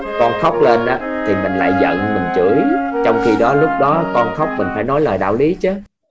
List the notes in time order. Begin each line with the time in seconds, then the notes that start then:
0.00 G#3 G#4 C5 D#5
0.49 A#3 F4 A#4 C#5
0.98 C4 D#4 G#4 D#5
1.47 C#4 F5
1.94 G#3 C4 F#5
2.42 C#4 F5
2.91 A#3 A#4 F#5
3.40 G#3 F4 F5
3.89 F#3 A#4 D#5
4.36 G#3 C4 G#4
4.59 F#4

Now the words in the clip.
con khóc lên á, thì mình lại giận, mình chửi. Trong khi đó, lúc đó con khóc, mình phải nói lời đạo lý chứ.